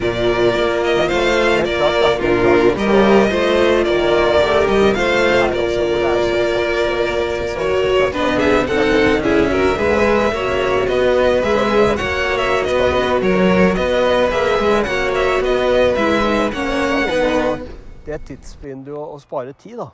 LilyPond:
<<
  \new Staff \with { instrumentName = "violin" } { \time 4/4 \tempo 4 = 109 d''4. dis''8 f''4 d''4 | ais'4 dis''2 d''4~ | d''8 dis''8 f''4 d''2~ | d''4.~ d''16 cis''4 dis''8 e''8 fis''16~ |
fis''8. e''2. dis''16~ | dis''8. e''4 fis''8. e''8 dis''4 | cis''4 dis''4 e''4 fis''8 e''8 | dis''4 e''4 fis''2 | }
  \new Staff \with { instrumentName = "violin" } { \time 4/4 ais'2 c''4 ais'4 | f'4 ais'4 c''4 ais'4~ | ais'4 c''4 ais'2~ | ais'2~ ais'8. b'8 gis'8 a'16~ |
a'8. gis'8 ais'8 b'4 cis''4 b'16~ | b'4.~ b'16 cis''4~ cis''16 b'4 | ais'4 b'2 cis''4 | b'2 cis''4 b'4 | }
  \new Staff \with { instrumentName = "viola" } { \time 4/4 f'1 | d'4 g'4 f'2 | g'4 f'2.~ | f'4.~ f'16 fis'4 d'4 dis'16~ |
dis'8. e'8 fis'8 gis'4 fis'4~ fis'16~ | fis'8. gis'4 fis'2~ fis'16~ | fis'2 gis'4 fis'4~ | fis'4 e'8 dis'8 cis'4 dis'4 | }
  \new Staff \with { instrumentName = "cello" } { \time 4/4 ais,4 ais4 a4 ais4 | ais,4 g4 a4 ais4 | a8 g8 a4 ais2~ | ais2~ ais8. b4 c'16~ |
c'8. cis'4 gis4 ais4 b16~ | b8. gis4 ais4~ ais16 b4 | fis4 b4 ais8 gis8 ais4 | b4 gis4 ais4 b4 | }
>>